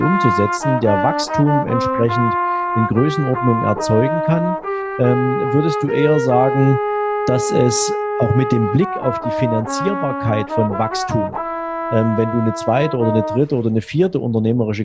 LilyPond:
\new Staff \with { instrumentName = "trombone" } { \time 4/4 \tempo 4 = 143 f'4. dis'8 d'4 dis'8 d'8 | c'4 f'2 g'4 | f'4 dis'2 g'4 | gis'2 ais'4 gis'4~ |
gis'1~ | gis'4 fis'8 e'8 dis'4 cis'4~ | cis'4 dis'8 e'8 fis'8 dis'8 e'4~ | e'2. dis'4 | }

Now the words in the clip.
umzusetzen, der Wachstum entsprechend in Größenordnung erzeugen kann, ähm, würdest du eher sagen, dass es auch mit dem Blick auf die Finanzierbarkeit von Wachstum, ähm, wenn du eine zweite oder eine dritte oder eine vierte unternehmerische